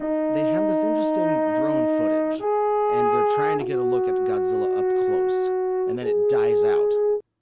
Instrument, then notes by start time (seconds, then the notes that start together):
horn
0.00 D#4
2.39 G#4
3.60 F#4
6.02 G#4